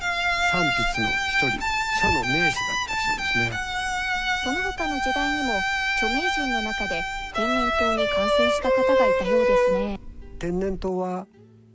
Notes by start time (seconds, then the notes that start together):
0.00 F5
0.93 G5
1.60 A5
2.23 G5
2.55 B5
2.87 A5
3.18 G5
3.51 F#5
4.77 G5
7.34 E5
7.97 D5
8.62 C5
9.24 B4